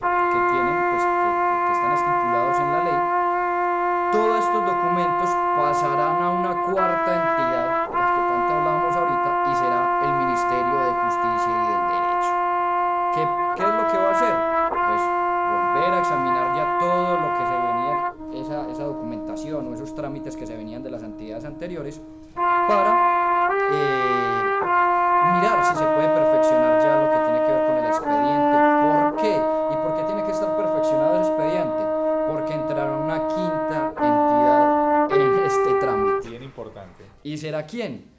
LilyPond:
\new Staff \with { instrumentName = "trombone" } { \time 4/4 \tempo 4 = 53 f'1~ | f'2 e'4 f'4~ | f'1 | e'4 f'2. |
dis'2.~ dis'8. f'16~ | f'8. g'4 f'4 dis'4~ dis'16~ | dis'8. d'4 dis'2~ dis'16~ | dis'2 d'4 g'4 | }